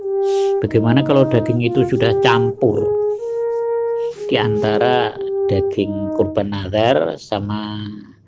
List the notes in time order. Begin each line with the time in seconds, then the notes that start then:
0.00 G4
0.66 D#4
1.62 F4
1.90 G4
2.57 G#4
3.18 A#4
4.15 G#4
5.14 G4
5.75 D#4